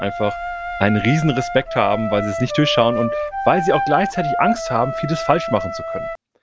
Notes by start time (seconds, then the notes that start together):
0.00 F5
1.65 E5
2.48 D5
3.30 G5
4.14 F5
4.54 E5